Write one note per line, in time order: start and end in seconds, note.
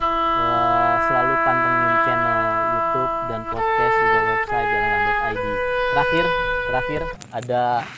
0.00 3.55 E4
3.57 4.46 A4
4.47 5.34 G#4
5.34 7.14 B4